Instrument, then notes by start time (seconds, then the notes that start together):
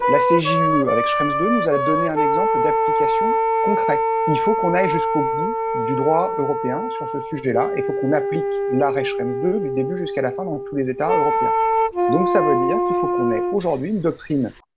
saxophone
0.00 B4
0.43 C#5
0.85 D5
1.68 C#5
2.14 A4
7.46 G4
11.05 A4
11.90 F4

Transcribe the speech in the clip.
La CJUE, avec Schrems 2, nous a donné un exemple d'application concret. Il faut qu'on aille jusqu'au bout du droit européen sur ce sujet-là. Il faut qu'on applique l'arrêt Schrems 2 du début jusqu'à la fin dans tous les États européens. Donc, ça veut dire qu'il faut qu'on ait aujourd'hui une doctrine